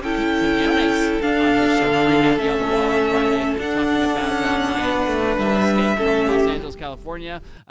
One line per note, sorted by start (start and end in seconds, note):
0.00 1.19 C#4
0.00 1.21 E4
0.00 4.78 A4
0.00 1.21 G5
1.21 2.38 D4
1.21 1.80 D4
1.21 2.38 F5
1.80 2.37 D3
2.37 3.56 A3
2.37 3.57 C#4
2.37 3.57 E5
3.57 4.17 D4
3.57 5.96 D4
3.57 5.38 F#5
4.18 4.78 C#4
4.78 5.07 B3
4.78 5.96 B4
5.07 5.37 A3
5.37 5.96 G3
5.37 6.58 E5
5.97 6.57 A3
5.97 6.57 C#4
5.97 6.26 A4
6.26 6.56 G4